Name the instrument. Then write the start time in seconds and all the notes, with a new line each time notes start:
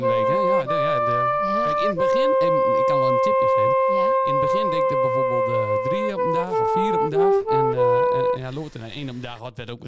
saxophone
0.00 C5
0.65 D5
1.95 C5
6.13 B4
6.46 A4
7.10 G4
7.43 A4
7.74 B4